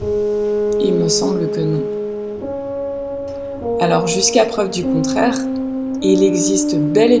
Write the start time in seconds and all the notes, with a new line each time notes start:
0.00 G#3
2.40 C#4
3.61 A#3
4.82 C4
6.00 D4